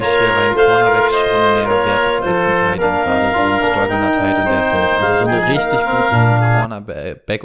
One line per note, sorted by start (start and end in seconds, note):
0.00 0.54 A#3
0.00 2.77 F4
0.00 0.56 A#4
0.00 0.54 C#5
0.54 1.65 A3
0.54 0.84 C5
0.54 1.12 F5
0.85 1.11 A#4
1.11 1.64 C5
1.11 1.67 D#5
1.64 2.23 A#3
1.64 2.20 A#4
1.64 2.20 C#5
2.20 2.77 F3
2.20 2.77 A4
2.20 2.76 C5
2.77 3.04 A#3
2.77 3.06 D4
2.77 4.43 A#4
2.77 3.88 F5
3.04 3.32 C4
3.04 3.33 D#4
3.33 3.63 D4
3.33 3.60 F4
3.60 3.89 A#3
3.60 3.88 D4
3.88 4.16 D#4
3.88 5.84 D#4
3.88 4.99 G5
4.16 4.43 D4
4.44 4.72 C4
4.44 5.26 C5
4.72 5.00 A#3
5.00 5.29 G#3
5.00 5.25 F5
5.25 5.54 F3
5.25 5.54 G#4
5.25 5.39 G5
5.41 5.54 G#5
5.54 6.10 A#3
5.54 6.40 A#4
5.54 6.65 F5
5.84 6.10 C4
6.10 6.65 A#2
6.10 6.65 D4
6.40 6.65 G#4